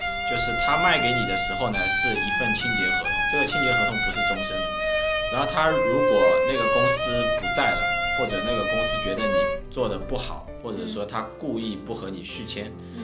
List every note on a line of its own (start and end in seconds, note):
0.00 1.73 F5
1.73 2.15 G5
2.15 2.59 G#5
2.60 3.04 F#5
3.04 3.47 G#5
3.51 3.91 F5
3.91 4.13 F#5
4.15 4.35 F5
4.35 5.66 D#5
5.68 6.54 C5
6.54 6.97 C#5
6.97 7.40 D#5
7.42 8.29 F5
8.29 9.16 D#5
9.17 9.61 C#5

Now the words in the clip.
就是他卖给你的时候呢，是一份清洁合同，这个清洁合同不是终身的。然后他如果那个公司不在了，或者那个公司觉得你做的不好，或者说他故意不和你续签，